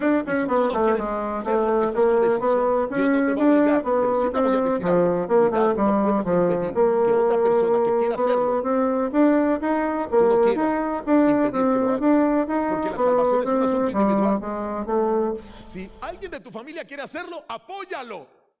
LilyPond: \new Staff \with { instrumentName = "bassoon" } { \time 4/4 \tempo 4 = 125 d'8 cis'8 b8 a8 gis4 a4 | ais4 b4 cis'4 d'4 | b4 c'4 f4 ais8 a8 | g4 f4 ais2~ |
ais4 b4 c'4 d'4 | dis'4 ais4 dis'4 d'4 | c'4 d'4 dis'4 b4 | c'4 g4 gis4 a4 | }